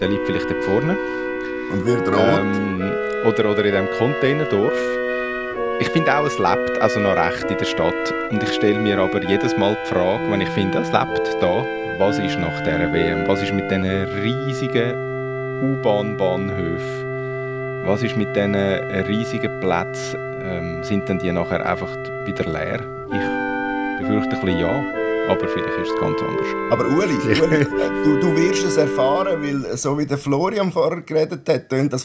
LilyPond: <<
  \new Staff \with { instrumentName = "trumpet" } { \time 4/4 \tempo 4 = 65 b'2 cis''4 e''4~ | e''4 dis''4 cis''4 dis''4 | e''4 fis''4 g''2~ | g''4 f''2 e''4~ |
e''1~ | e''1~ | e''4 g''4 e''4. d''8 | c''2 b'2 | }
  \new Staff \with { instrumentName = "clarinet" } { \time 4/4 fis'2. b'4 | cis''4 b'4 cis''4 b'4 | ais'4 b'2. | c''2 b'4 g'4~ |
g'1~ | g'1~ | g'2. c''8 b'8 | a'2 g'2 | }
  \new Staff \with { instrumentName = "clarinet" } { \time 4/4 dis'2 cis'4 gis'4 | fis'1 | e'4 fis'4 e'2~ | e'4 d'2 c'4~ |
c'1~ | c'1~ | c'4 d'4 c'8 d'8 e'4~ | e'4 d'2. | }
  \new Staff \with { instrumentName = "tuba" } { \time 4/4 b2 ais4 gis4 | ais4 b4 ais4 b4 | cis'4 dis'4 e'4 e4 | a4 d4 g4 c4~ |
c1~ | c1~ | c4 b4 c'8 b8 a4~ | a8 g8 fis4 g2 | }
>>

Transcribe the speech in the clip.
Der liegt vielleicht dort vorne. Und wird rot. Ähm, oder, oder in diesem Containerdorf. Ich finde auch, es lebt also noch recht in der Stadt. Und ich stelle mir aber jedes Mal die Frage, wenn ich finde, es lebt da, was ist nach dieser WM? Was ist mit diesen riesigen U-Bahn-Bahnhöfen? Was ist mit diesen riesigen Plätzen? Ähm, sind denn die nachher einfach wieder leer? Ich befürchte ein bisschen ja. Aber vielleicht ist es ganz anders. Aber Uli, Uli du, du wirst es erfahren, weil so wie der Florian vorher geredet hat, tönt das